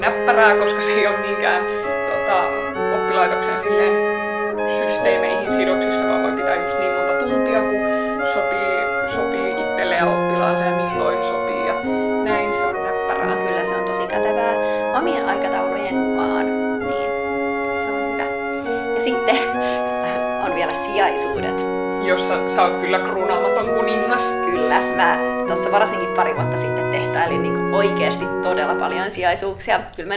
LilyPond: <<
  \new Staff \with { instrumentName = "trumpet" } { \time 4/4 \tempo 4 = 66 dis''2 e''4 fis''4 | dis''4 gis''4 fis''4 f''4 | dis''4 f''4 fis''4 gis''4 | fis''4. f''8 dis''4. gis''8~ |
gis''8 fis''2 f''4.~ | f''8 fis''4 gis''2 fis''8~ | fis''4. e''8 dis''8 cis''8 dis''4 | cis''4 b'4 cis''4 ais'4 | }
  \new Staff \with { instrumentName = "horn" } { \time 4/4 c''2 cis''2~ | cis''4 c''8 cis''8 dis''4 cis''4 | c''8 dis''8 cis''2 c''4 | cis''4 gis'4 ais'4. c''8~ |
c''8 cis''4 gis'2~ gis'8~ | gis'8 ais'4 dis''4 cis''8 gis'8 ais'8~ | ais'4. b'8 fis'4. b'8~ | b'8 ais'8 fis'4 gis'4 fis'4 | }
  \new Staff \with { instrumentName = "trombone" } { \time 4/4 gis'2. a'4 | gis'4 dis'4 gis'2~ | gis'2 cis'8 dis'8 f'4~ | f'4 dis'8 f'8 fis'4 f'8 dis'8~ |
dis'8 cis'4 dis'4 cis'4.~ | cis'4 fis'4. f'4 cis'8~ | cis'4. b8 fis'2 | e'4 dis'4 cis'2 | }
  \new Staff \with { instrumentName = "tuba" } { \time 4/4 gis2 cis'4 fis4 | gis4. ais8 c'4 cis'4 | c'4 cis'4 ais4 f4 | ais4 c'8 cis'4 fis4 gis8~ |
gis8 ais4 c'4 cis'4.~ | cis'8 ais4 b4 cis'4 fis8~ | fis4. gis8 ais4 b4 | fis4 b,4 f4 fis4 | }
>>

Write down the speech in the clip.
näppärää, koska se ei ole minkään tota, oppilaitoksen silleen systeemeihin sidoksissa, vaan voi pitää just niin monta tuntia, kun sopii, sopii itselle ja oppilaalle ja milloin sopii ja näin, se on näppärää. Kyllä se on tosi kätevää omien aikataulujen mukaan, niin se on hyvä. Ja sitten on vielä sijaisuudet. Jossa sä oot kyllä kruunaamaton kuningas. Kyllä, mä tuossa varsinkin pari vuotta sitten tehtäilin niin oikeasti todella paljon sijaisuuksia. Kyllä mä